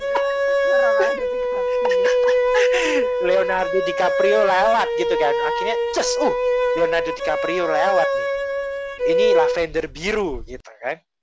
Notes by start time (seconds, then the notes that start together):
0.00 C#5
1.18 B4
3.60 C#5
4.78 A#4
5.98 B4
7.18 C#5
8.98 B4